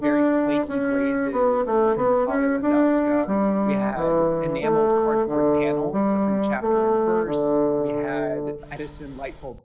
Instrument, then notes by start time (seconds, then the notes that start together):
bassoon
0.00 D4
0.67 C#4
1.32 B3
1.65 A3
1.95 B3
2.27 C#4
2.61 D4
3.27 G3
3.96 E3
4.61 A3
5.27 D3
5.91 G3
6.61 A3
7.25 D3